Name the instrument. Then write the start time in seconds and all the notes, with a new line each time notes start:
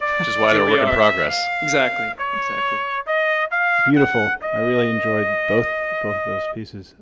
trumpet
0.00 D5
0.86 E5
1.29 F5
2.17 C#5
3.06 D#5
3.50 F5
3.95 F#5
4.41 D#5